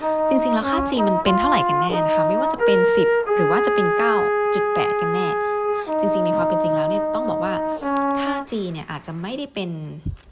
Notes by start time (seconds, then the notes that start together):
0.00 D#4
0.61 C#4
0.97 D#4
1.25 F4
1.92 D#4
2.59 A#4
3.26 G#4
5.85 D#4
7.81 C#4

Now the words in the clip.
จริง ๆ แล้วค่า g มันเป็นเท่าไหร่กันแน่นะคะ ไม่ว่าจะเป็น 10 หรือว่าจะเป็น 9.8 กันแน่ จริง ๆ ในความเป็นจริงแล้วเนี่ยต้องบอกว่า ค่า g เนี่ยอาจจะไม่ได้เป็น